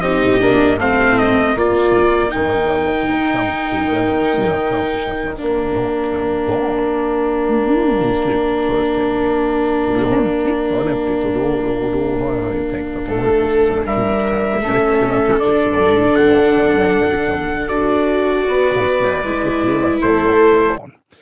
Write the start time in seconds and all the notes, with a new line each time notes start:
0.00 C4 D#4 G4 D#5
0.40 A#3 D4
0.77 A3 C4 C5 F5
1.18 D#5
1.55 A#3 F4 A#4 D5
2.28 D#3 D#4 G5
3.07 D#4
3.85 D#3
5.36 A#3 D4 F5
13.07 A3 A4
13.85 G3 A#4 E5
14.61 A3 C#4 A4
15.39 D3 D4 D5
16.15 F#5
17.68 D4 F#4 D5
18.47 B3 B4
19.22 G#3 E4
20.01 A3 A4 C5